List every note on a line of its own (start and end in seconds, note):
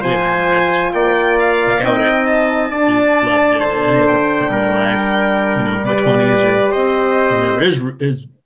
0.00 0.92 F3
0.00 1.79 F4
0.00 0.90 C5
0.00 0.93 G#5
0.93 1.80 A#3
0.93 1.83 D5
0.93 1.37 G5
1.39 1.83 F5
1.80 2.70 C4
1.80 2.71 D#4
1.80 2.70 D#5
1.80 2.26 G5
2.26 4.05 A5
2.70 3.59 D4
2.70 5.85 D4
2.70 3.60 D5
3.59 4.48 D3
3.59 4.49 C5
4.07 5.84 G5
4.49 6.73 G3
4.49 5.85 A#4
5.84 7.63 G4
5.84 6.71 B4
5.84 6.72 D5
6.71 7.63 C4
6.71 7.61 C5
6.71 7.62 D#5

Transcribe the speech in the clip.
believe I haven't read this before. Like I would have loved it at any other point in my life, you know, my 20s or whenever. It's is